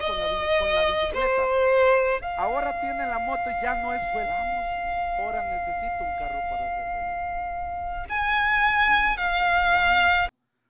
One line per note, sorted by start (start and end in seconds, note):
0.00 1.11 D#5
1.14 2.21 C5
2.21 8.05 F5
8.09 9.17 G#5
9.17 10.28 F5